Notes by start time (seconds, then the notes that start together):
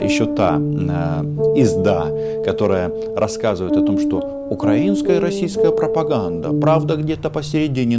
0.00 D4
0.44 D3
1.37 A3
3.68 D4
4.14 C#4
4.60 D4
5.04 G3
5.54 A3
6.43 D3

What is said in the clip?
еще та э, изда, которая рассказывает о том, что украинская и российская пропаганда, правда где-то посередине,